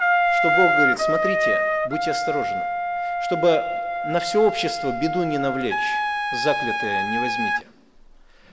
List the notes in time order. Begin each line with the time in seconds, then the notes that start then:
0.00 F5
0.97 D#5
1.89 F5
5.69 G#5